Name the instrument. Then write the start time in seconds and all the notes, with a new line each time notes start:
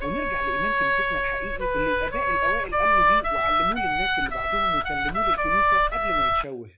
oboe
0.00 C#5
1.59 B4
2.11 C#5
2.71 D5
3.23 E5
3.75 F#5
4.30 E5
4.84 F#5
5.14 E5
5.37 D5
5.90 E5